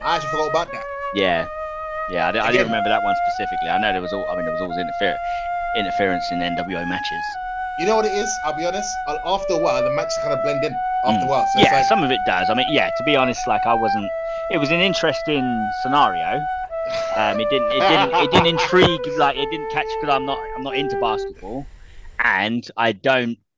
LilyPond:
\new Staff \with { instrumentName = "flute" } { \time 4/4 \tempo 4 = 90 dis''4 cis''4 dis''2 | f''4 fis''4 dis''4 f''4~ | f''2 gis''4 fis''4~ | fis''2 d''4 e''4 |
fis''4 g''4 fis''4 e''4 | fis''8 g''8 e''2 fis''4~ | fis''4 e''4 d''4 b'4 | c''8 b'8 a'2 g'4 | }